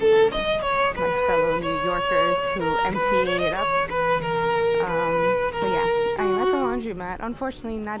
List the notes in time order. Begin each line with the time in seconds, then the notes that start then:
0.00 A4
0.31 D#5
0.61 C#5
0.95 B4
1.62 C#5
2.59 A#4
2.93 B4
3.26 C#5
3.38 D#5
3.55 C#5
3.90 B4
4.21 A#4
4.88 B4
5.52 A#4
6.17 F#4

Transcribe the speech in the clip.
mean. My fellow New Yorkers who MTA it up. Um, so yeah, I am at the laundromat. Unfortunately, not